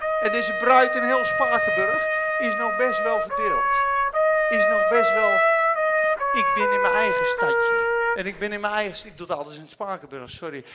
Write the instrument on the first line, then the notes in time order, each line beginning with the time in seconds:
trumpet
0.00 D#5
3.30 C#5
4.13 D#5
4.93 E5
5.75 D#5
6.19 C#5
6.59 B4
7.38 A#4